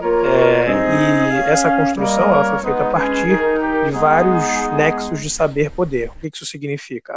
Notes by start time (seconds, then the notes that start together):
0.00 A#3 F4 A#4 C#5
0.64 C4 D#4 G#4 D#5
1.30 C#4 F5
1.95 G3 A#3 A#4 D#5
2.31 C#5
2.61 G#3 B3 D#4 B4
2.93 C#4 G#4
3.26 D#3 D#4 A#4
3.60 G4
3.90 G#3 B3 D#4 G#4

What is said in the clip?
É, uhum. E essa construção ela foi feita a partir de vários nexos de saber-poder. O que isso significa?